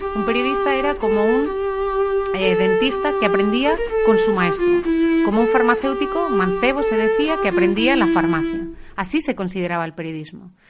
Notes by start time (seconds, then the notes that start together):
0.00 G4
1.01 A4
1.45 G4
2.41 A4
2.88 G4
3.64 A4
3.77 A#4
3.89 A4
4.38 G4
4.58 F4
4.84 E4
5.32 A4
5.82 G4
6.77 A4
7.27 G4
7.50 F4
7.77 E4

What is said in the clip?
Un periodista era como un eh, dentista que aprendía con su maestro, como un farmacéutico, mancebo se decía, que aprendía en la farmacia. Así se consideraba el periodismo.